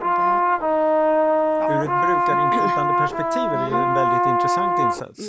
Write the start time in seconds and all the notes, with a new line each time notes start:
0.00 F4
0.60 D#4
1.86 F4
3.11 E4
3.71 F4